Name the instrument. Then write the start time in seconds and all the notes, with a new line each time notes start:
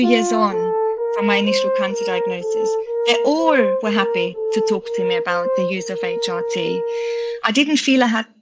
horn
0.02 F4
0.50 A4
0.97 A#4
1.44 C5
1.89 A#4
2.40 A4
2.86 A#4
3.36 C5
3.83 A#4
4.34 A4
4.82 A#4
5.27 C5
5.76 A#4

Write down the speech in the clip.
years on from my initial cancer diagnosis. They all were happy to talk to me about the use of HRT. I didn't feel I had